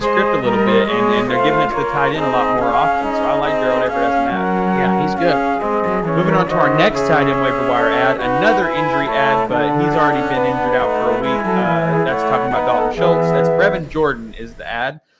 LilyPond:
<<
  \new Staff \with { instrumentName = "flute" } { \time 4/4 \tempo 4 = 139 dis''2. f''4 | cis''4 dis''4 f''4 dis''4~ | dis''4 f''4 fis''2 | f''4 dis''4 cis''4 dis''4 |
e''2. fis''4 | gis''4 a''4 fis''2~ | fis''2 gis''2 | fis''2 e''2 | }
  \new Staff \with { instrumentName = "saxophone" } { \time 4/4 c''4 ais'8 c''8 cis''4 c''4 | ais'4 gis'2.~ | gis'2 ais'2 | gis'2~ gis'8 ais'8 c''4 |
cis''2. b'4~ | b'4 cis''4 a'2 | b'2~ b'8 a'8 b'8 gis'8 | cis''4 b'8 a'8 gis'2 | }
  \new Staff \with { instrumentName = "trombone" } { \time 4/4 gis'4 ais'4 gis'4 f'4~ | f'4 dis'4 cis'4 dis'4~ | dis'4 cis'2.~ | cis'4 c'4 cis'4 fis'4 |
gis'2 a'4 fis'4 | e'2 d'2~ | d'4 dis'4 e'2~ | e'4 dis'4 b2 | }
  \new Staff \with { instrumentName = "cello" } { \time 4/4 gis4 g4 gis4 a4 | ais4 c'4 cis'2 | c'4 cis'4 fis2 | cis'4 gis8 fis8 e4 dis4 |
cis4 cis'2 dis'4 | e'4 a4 d4 d'8 cis'8 | b4 a4 gis8 fis8 e4 | a4 b4 e2 | }
>>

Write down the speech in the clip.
script a little bit and and they're giving it to the tight end a lot more often. So I like Gerald Everett as an add. Yeah, he's good. Moving on to our next tight end waiver wire add, another injury add, but he's already been injured out for a week. Uh, that's talking about Dalton Schultz. That's Brevin Jordan is the add.